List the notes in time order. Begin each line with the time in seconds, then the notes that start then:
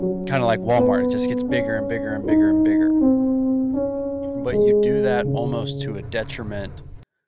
0.00 F#3
0.76 B3
1.49 C#4
2.27 D#4
3.00 C4
3.73 C#4
4.51 G#3
5.24 C#3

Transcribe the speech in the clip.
kind of like Walmart. It just gets bigger and bigger and bigger and bigger. But you do that almost to a detriment